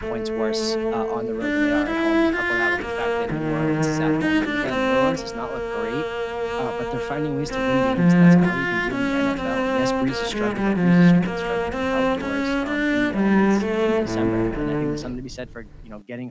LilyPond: \new Staff \with { instrumentName = "cello" } { \time 4/4 \tempo 4 = 128 a2. d'4 | e'4 f'4 ais4 dis4~ | dis4 dis'8 d'8 c'4 ais4~ | ais1 |
c'4 f4 f'4 cis'4 | c'4. ais8 gis8 g8 f4 | ais4 c'4 cis'4 d'4 | g4 a4 a,4 d4 | }